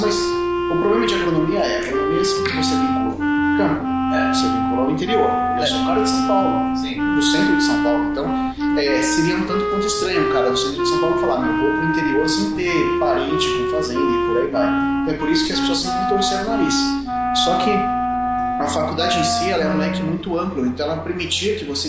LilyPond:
\new Staff \with { instrumentName = "clarinet" } { \time 4/4 \tempo 4 = 95 f'2. g'4 | c'4 d'4 c'2 | b4 c'2 d'4~ | d'4 c'8 d'8 dis'4 gis'4 |
g'4 f'4 dis'2 | f'4 fis'4 f'4 cis'4 | dis'8 cis'8 b4 cis'4 b4~ | b2 ais4 fis4 | }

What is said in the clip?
mas o problema de agronomia é, agronomia é o que você vincula. Campo, É. você vincula ao interior. Eu É. sou um cara de São Paulo. Sim. do centro de São Paulo. Então, é, seria um tanto quanto estranho um cara do centro de São Paulo falar, meu, vou pro interior sem ter parente com fazenda e por aí vai. Então, é por isso que as pessoas sempre torceram o nariz. Só que a faculdade em si, ela é um leque muito amplo, então ela permitia que você